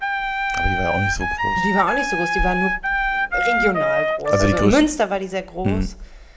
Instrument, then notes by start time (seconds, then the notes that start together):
trumpet
0.00 G5
1.18 G#5
1.38 A#5
1.86 G#5
2.82 G5
3.30 F5
3.74 D#5
4.24 D5